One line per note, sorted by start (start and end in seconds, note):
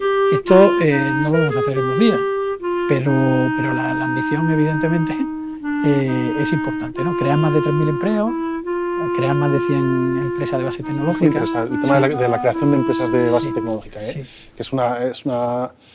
0.00 0.43 G4
0.43 0.87 F4
0.88 1.31 D#4
1.31 1.49 A#4
1.49 1.71 G#4
1.72 2.59 G4
2.59 3.02 F4
3.02 5.60 D#4
5.60 6.03 D4
6.04 6.90 D#4
6.94 8.22 F4
8.22 8.63 E4
8.63 10.79 F4
10.79 11.22 D#4
11.23 11.66 E4
11.66 12.08 D4
12.08 12.50 B3
12.50 13.80 E4